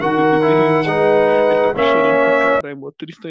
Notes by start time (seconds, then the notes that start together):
0.00 D#3 F#4 A#4 F#5
0.41 E4
0.85 G#3 D#4 B4
1.74 A#3 C#4 C#5 E5